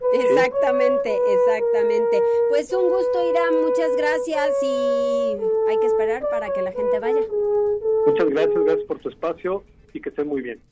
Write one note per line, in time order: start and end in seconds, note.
0.00 0.51 B4
0.51 1.05 C#5
1.06 1.57 B4
1.57 2.66 A#4
2.69 4.30 B4
4.30 5.38 C#5
5.38 6.19 A4
6.20 6.44 D5
6.44 6.71 C#5
6.74 7.01 B4
7.01 7.29 A4
7.29 7.81 G#4
7.81 8.34 A4
8.34 8.88 G#4